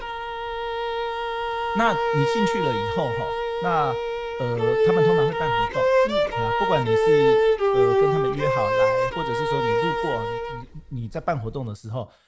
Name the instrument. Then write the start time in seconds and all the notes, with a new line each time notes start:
violin
0.00 A#4
4.58 A4
5.32 A#4
5.73 C5
6.09 D5
6.31 A#4
6.85 A4
7.58 G4
8.38 C5
9.11 A#4